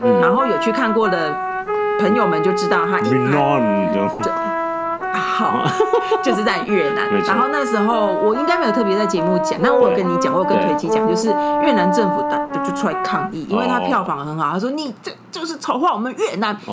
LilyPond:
\new Staff \with { instrumentName = "trombone" } { \time 4/4 \tempo 4 = 144 b4 e'4. fis'4. | gis'1 | dis'2 e'2 | fis'1 |
gis'2. dis'4 | e'2 dis'4 b4 | c'4 d'4 a4 d'4~ | d'2 cis'4 fis'4 | }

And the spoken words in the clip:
嗯，然后有去看过的朋友们就知道他。好，就是在越南。然后那时候我应该没有特别在节目讲，但我有跟你讲，我有跟腿机讲，就是越南政府的就出来抗议，因为他票房很好，他说你这就是丑化我们越南。